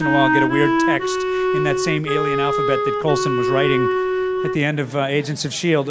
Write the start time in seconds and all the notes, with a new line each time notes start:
0.00 D#4
0.48 E4
0.98 F#4
2.05 G#4
3.05 F#4